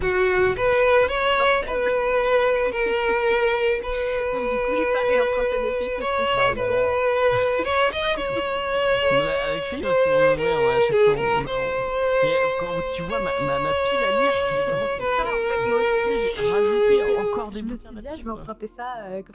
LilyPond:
\new Staff \with { instrumentName = "violin" } { \time 4/4 \tempo 4 = 110 fis'4 b'4 cis''4 b'4~ | b'4 ais'2 b'4~ | b'2. cis''4 | b'2 cis''8 dis''8 cis''4~ |
cis''2 c''4 ais'4 | gis'8 ais'8 c''2. | cis''2.~ cis''8 b'8 | ais'2 gis'2 | }